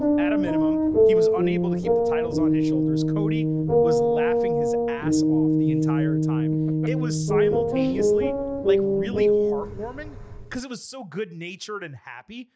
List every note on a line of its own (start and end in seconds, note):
0.00 0.45 D4
0.46 0.91 D#4
0.94 1.37 A3
1.37 1.82 F3
1.85 2.30 A#3
2.32 3.68 D#3
3.68 5.02 A#3
5.02 7.28 D#3
7.28 7.51 G#3
7.52 7.71 A#3
7.71 7.94 C4
7.97 8.20 G#3
8.20 8.64 C#4
8.64 9.09 G3
9.14 9.59 G#3